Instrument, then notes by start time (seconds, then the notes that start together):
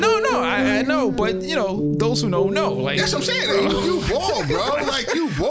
tuba
0.00 A3
0.29 B3
0.55 C4
1.19 F#3
1.75 D3
2.34 G3
2.93 F#3
3.49 G3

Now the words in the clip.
No, no, I, I know, but you know, those who know know. Like That's what I'm saying. You, you ball, bro. Like you ball.